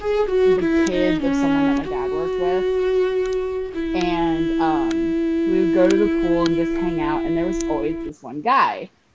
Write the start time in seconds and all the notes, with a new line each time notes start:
0.00 G#4
0.27 F#4
0.60 E4
0.91 D#4
1.19 C#4
1.85 F#4
3.74 E4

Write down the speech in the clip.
the kids of someone that my dad worked with. And um we would go to the pool and just hang out and there was always this one guy